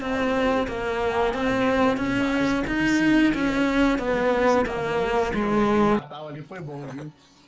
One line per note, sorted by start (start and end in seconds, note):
0.00 0.67 C4
0.67 1.34 A#3
1.34 1.97 C4
1.97 2.63 C#4
2.66 3.33 D#4
3.34 3.98 C#4
3.98 4.65 B3
4.65 5.32 A#3
5.34 5.99 G#3